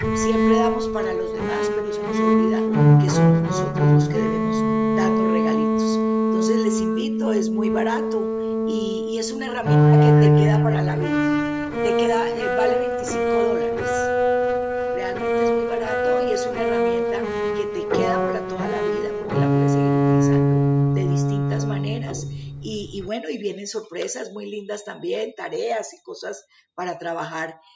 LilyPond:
\new Staff \with { instrumentName = "double bass" } { \time 4/4 \tempo 4 = 87 a2 gis4 a4 | d8 e8 fis8 d8 a2~ | a1~ | a2 d2 |
d'4 ais4 b4 ais4 | b2 ais4 b4 | ais4 gis4 fis4 gis4 | cis1 | }